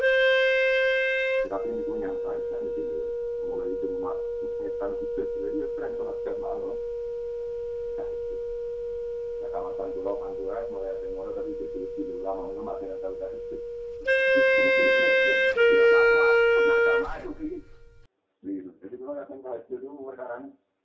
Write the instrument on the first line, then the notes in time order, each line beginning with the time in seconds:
clarinet
0.00 C5
1.47 A#4
14.06 C5
15.56 A#4